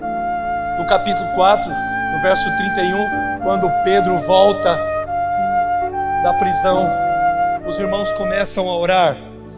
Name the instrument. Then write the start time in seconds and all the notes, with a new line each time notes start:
flute
0.00 F5
1.68 G5
3.39 F5
4.20 D#5
5.06 F5
5.91 G5
6.74 F5
7.60 D#5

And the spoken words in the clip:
No capítulo 4, no verso 31, quando Pedro volta da prisão, os irmãos começam a orar.